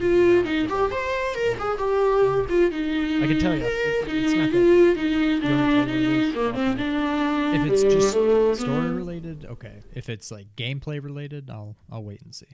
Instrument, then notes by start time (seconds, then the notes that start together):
viola
0.00 F4
0.44 D#4
0.69 G4
0.91 C5
1.34 A#4
1.59 G#4
1.78 G4
2.49 F4
2.71 D#4
3.61 A#4
4.06 D#4
4.51 F4
4.95 D#4
5.41 D4
5.86 D#4
6.34 A#3
6.54 C4
6.78 D4
7.68 G3
8.12 A3
8.58 B3